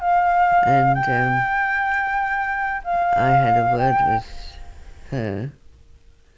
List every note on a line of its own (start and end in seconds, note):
0.00 0.94 F5
0.94 2.81 G5
2.84 3.77 F5
3.77 4.24 G5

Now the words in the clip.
And um, I had a word with her,